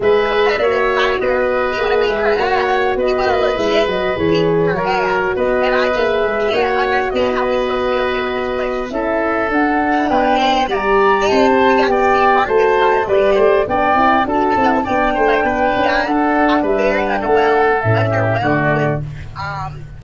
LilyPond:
<<
  \new Staff \with { instrumentName = "flute" } { \time 4/4 \tempo 4 = 101 e''2 dis''4. e''8 | fis''4 dis''4 e''8 dis''8 cis''4~ | cis''4 dis''4 e''4 fis''4 | dis''2. e''4 |
fis''4 g''4 ais''4 a''4 | g''4 a''4 d''4 g''4 | a''4 g''2 fis''4 | e''8 fis''16 g''16 fis''4 e''4 d''4 | }
  \new Staff \with { instrumentName = "oboe" } { \time 4/4 b'4 cis''4 b'2 | cis''4 b'2. | ais'4 b'2 cis''4 | b'2. a'4~ |
a'4 b'8 c''8 d''4 c''4 | d''4 c''4 b'8 c''8 d''4 | a'4 d''8 c''8 b'4 a'4 | b'4 a'4. g'8 fis'4 | }
  \new Staff \with { instrumentName = "horn" } { \time 4/4 gis'4 fis'2 gis'4 | fis'2 e'8 fis'8 gis'4 | fis'2 gis'4 fis'4~ | fis'2. e'4 |
d'2 g'2~ | g'4 fis'4 g'4 d'8 e'8 | fis'8 e'8 d'2.~ | d'2 cis'4 a4 | }
  \new Staff \with { instrumentName = "tuba" } { \time 4/4 gis4 ais4 b4 ais8 gis8 | ais4 b8 ais8 gis8 fis8 e4 | fis4 b4 ais8 gis8 ais4 | b2. cis'4 |
d'4 b4 g4 c'4 | b4 a4 g8 a8 b8 c'8 | d'8 c'8 b8 a8 b8 cis'8 d'4 | g4 a4 a,4 d4 | }
>>